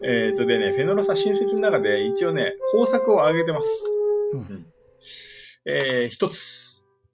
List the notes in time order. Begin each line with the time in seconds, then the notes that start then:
0.00 G4
2.59 C5
3.20 B4
3.52 A4
3.79 G#4